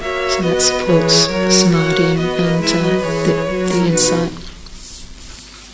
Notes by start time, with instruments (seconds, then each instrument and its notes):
0.00 cello A#3, viola F#4, violin C#5 E5
0.41 cello B3, violin B4 D#5
0.87 cello E3, viola G#4, violin C#5
1.26 cello F#3, viola F#4, violin A#4
1.73 cello A#3, violin C#5 F#5
2.16 cello B3, violin B4 D#5
2.39 cello A#3
2.58 cello G#3, viola E4, violin E5
2.80 cello F#3, viola F#4, violin D#5
3.02 cello E3, viola G#4, violin C#5
3.48 cello F#3, viola F#4
3.67 violin A#4
3.78 viola E4
3.88 cello B2, viola D#4, violin F#4 B4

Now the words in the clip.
So that supports samadhi and, and uh, the, the insight.